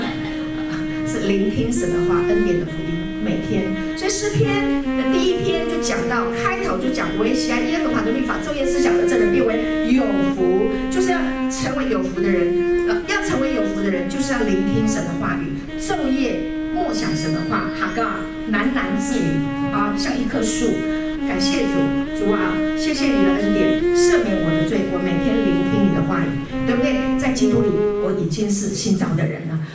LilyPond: \new Staff \with { instrumentName = "viola" } { \time 4/4 \tempo 4 = 68 dis'2 f'4 dis'4~ | dis'4 cis'8 c'8 ais4.~ ais16 dis'16~ | dis'4.~ dis'16 f'4 dis'8 cis'8 c'16~ | c'4.~ c'16 f'4 dis'4 cis'16~ |
cis'4.~ cis'16 dis'2~ dis'16~ | dis'4 cis'2 dis'4 | cis'4 dis'4 cis'8 dis'8 f'8 dis'8 | cis'2 c'4 gis4 | }